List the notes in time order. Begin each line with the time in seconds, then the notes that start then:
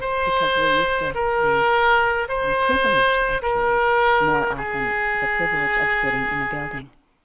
0.00 C5
1.14 A#4
2.28 C5
3.42 A#4
4.56 G#4